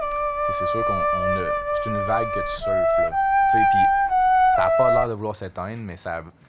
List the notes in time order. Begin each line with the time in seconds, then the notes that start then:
0.00 D5
2.60 E5
3.10 G5
4.08 F#5
4.55 E5